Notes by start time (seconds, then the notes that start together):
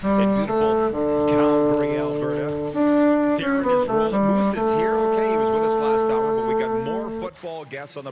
0.02 G3
0.47 A3
0.91 D3
2.73 D4
3.40 C#4
3.62 B3
3.87 A3
4.10 G3
4.55 A3